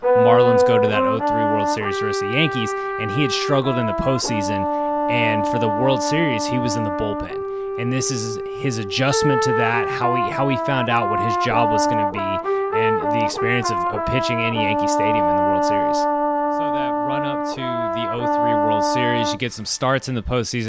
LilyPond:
\new Staff \with { instrumentName = "trombone" } { \time 4/4 \tempo 4 = 99 b4. c'8 d'4 g'4~ | g'2 e'4 d'4~ | d'1 | g'2. a'4 |
g'8 f'8 e'4 f'4 d'4 | e'8 g'8 a'8 d'8 g'8 f'8 e'4 | d'1~ | d'4 e'4 d'2 | }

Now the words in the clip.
Marlins go to that 03 World Series versus the Yankees, and he had struggled in the postseason. And for the World Series, he was in the bullpen. And this is his adjustment to that, how he how he found out what his job was going to be, and the experience of, of pitching in Yankee Stadium in the World Series. So that run up to the 03 World Series, you get some starts in the postseason.